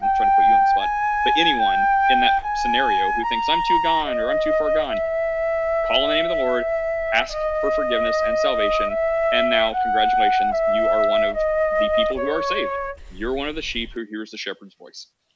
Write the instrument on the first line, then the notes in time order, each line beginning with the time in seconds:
flute
0.00 G5
0.78 G#5
1.59 G5
2.42 G#5
3.22 A#5
4.04 D#5
4.86 E5
7.28 D#5
8.89 E5
9.71 F#5
10.51 E5
11.33 D#5
12.15 C#5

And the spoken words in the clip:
I'm not trying to put you on the spot, but anyone in that scenario who thinks I'm too gone or I'm too far gone, call on the name of the Lord, ask for forgiveness and salvation, and now congratulations, you are one of the people who are saved. You're one of the sheep who hears the shepherd's voice.